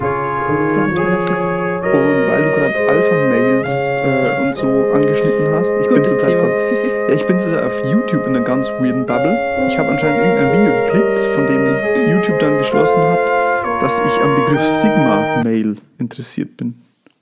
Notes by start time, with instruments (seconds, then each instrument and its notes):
0.00 tuba C#3, trombone F4, horn G#4, trumpet C#5
0.48 tuba D#3
0.91 tuba F3, trombone G#4, horn C#5
1.81 tuba F#3, trombone A#4, trumpet D#5
2.71 tuba G#3, trombone G#4, horn C5
3.63 tuba C#3, horn C#5, trumpet F5
4.55 tuba G#3, horn C5, trumpet D#5
9.07 tuba C#4, horn C#5, trumpet F5
9.57 tuba C4
9.99 tuba A#3, trombone A#4
10.46 tuba G#3
10.89 tuba G3, trumpet D#5
11.82 tuba G#3, trombone G#4
12.27 horn C5
12.70 tuba A3, trombone F4, trumpet F5
13.63 tuba A#3, horn A#4, trumpet C#5
14.53 tuba D#3, trombone D#4, trumpet G5